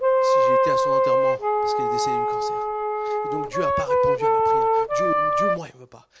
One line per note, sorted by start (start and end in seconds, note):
0.00 1.38 C5
1.38 3.48 G#4
3.50 3.85 C#5
3.85 4.17 B4
4.17 4.87 A4
4.87 5.57 D5